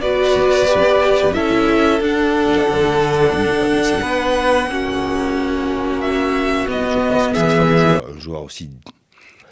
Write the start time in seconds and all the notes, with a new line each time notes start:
0.00 B3 F#4 B4 D5
0.65 G4
1.33 C#4 E4 A4 E5
2.00 D4 F#5
2.68 D3
3.32 D4
4.01 B3 B4
4.66 A#3 C#4 F#4
6.00 E5
6.67 B3 D#5
7.33 E3 G#4 E5